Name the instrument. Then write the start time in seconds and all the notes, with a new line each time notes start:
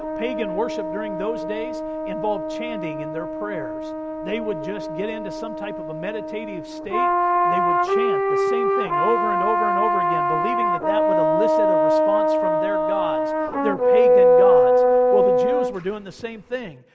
trombone
0.00 D#4
6.90 F4
7.87 G4
8.89 F4
10.81 D#4
13.53 C#4
13.77 B3